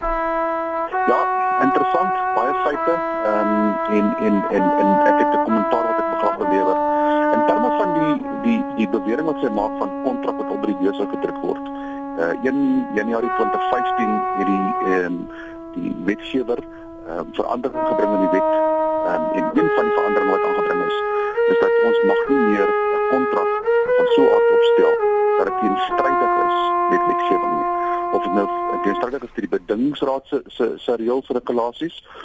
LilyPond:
\new Staff \with { instrumentName = "trombone" } { \time 4/4 \tempo 4 = 66 e'4 fis'2 e'4~ | e'4 d'4 e'4 d'4~ | d'4 cis'2.~ | cis'2~ cis'8 fis'4.~ |
fis'8 e'2. dis'8~ | dis'4. gis'2 ais'8~ | ais'8 gis'4. ais'16 b'16 ais'4 gis'8 | fis'8 f'2.~ f'8 | }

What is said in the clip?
Ja, interessant, baie feite. Ehm um, en en en en ek het 'n kommentaar wat ek graag wil lewer. In terme van die die die bewering wat sy maak van kontrak wat op die leser gedruk word. Uh 1 Januarie 2015 het die ehm um, die wetgewer ehm um, verandering gebring in die wet Ehm um, en een van die veranderinge wat aangebring is, is dat ons mag nie meer 'n kontrak van so aard opstel dat dit teenstrydig is met wetgewing nie. Of dit nou teenstrydig is met die bedingingsraad se se se reëls regulasies